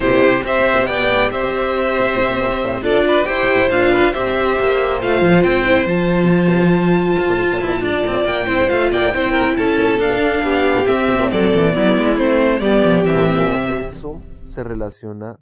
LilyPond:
<<
  \new Staff \with { instrumentName = "violin" } { \time 4/4 \tempo 4 = 138 c''4 e''4 g''4 e''4~ | e''2~ e''8 d''4 g''8~ | g''8 f''4 e''2 f''8~ | f''8 g''4 a''2~ a''8~ |
a''2. g''4 | f''8 g''4. a''4 f''4~ | f''4 e''4 d''2 | c''4 d''4 e''2 | }
  \new Staff \with { instrumentName = "violin" } { \time 4/4 g'4 c''4 d''4 c''4~ | c''2~ c''8 a'8 b'8 c''8~ | c''4 b'8 c''2~ c''8~ | c''1~ |
c''2 d''4. c''8~ | c''8 d''8 c''8 ais'8 a'2 | g'2 a'4 e'4~ | e'4 g'2. | }
  \new Staff \with { instrumentName = "viola" } { \time 4/4 e'4 g'2.~ | g'2~ g'8 f'4 g'8~ | g'8 f'4 g'2 f'8~ | f'4 e'8 f'2~ f'8~ |
f'2.~ f'8 e'8 | f'4 e'2 d'4~ | d'4 c'2 b4 | c'4 b4 c'2 | }
  \new Staff \with { instrumentName = "cello" } { \time 4/4 c4 c'4 b4 c'4~ | c'2~ c'8 d'4 e'8~ | e'8 d'4 c'4 ais4 a8 | f8 c'4 f2~ f8~ |
f8 f'4 e'8 d'8 c'8 ais8 c'8 | a8 ais8 c'4 cis'4 d'4 | b4 c'4 fis8 e8 fis8 gis8 | a4 g8 f8 e4 c4 | }
>>